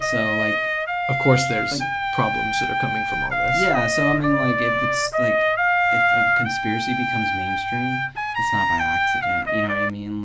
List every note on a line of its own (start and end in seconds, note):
0.00 0.86 D#5
0.86 1.75 F5
1.79 3.30 G5
3.30 3.74 F5
3.74 4.18 D#5
4.22 5.11 D5
5.12 5.56 D#5
5.56 6.44 F5
6.44 8.11 G5
8.15 8.35 G#5
8.35 8.79 A#5
8.79 9.22 G5
9.22 9.44 F5
9.45 9.68 D#5
9.68 9.90 D5